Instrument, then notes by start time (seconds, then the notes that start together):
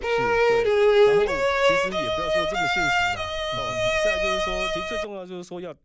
violin
0.02 A#4
0.64 G#4
1.26 C#5
1.91 D#5
2.54 F5
3.16 D#5